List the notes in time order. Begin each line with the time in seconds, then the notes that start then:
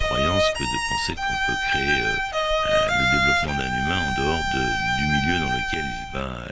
0.00 D#5
0.55 A#5
1.16 G5
2.32 D#5
2.88 F5
3.47 G5